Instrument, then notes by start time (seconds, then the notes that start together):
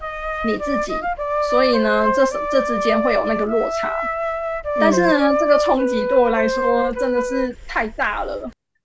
flute
0.00 D#5
0.58 D5
0.88 D#5
1.01 F5
1.17 D5
1.73 C5
2.30 D5
3.48 E5
4.63 D5
4.91 C5
5.18 D5
5.77 B4
6.34 C5
6.94 B4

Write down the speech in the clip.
你自己。所以呢，这是这之间会有那个落差。但是呢，这个冲击对我来说真的是太大了。